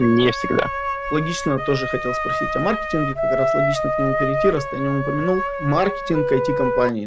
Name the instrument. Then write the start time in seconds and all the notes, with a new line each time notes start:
flute
0.00 C#5
1.56 D#5
3.15 E5
3.74 D#5
4.55 C#5
6.13 B4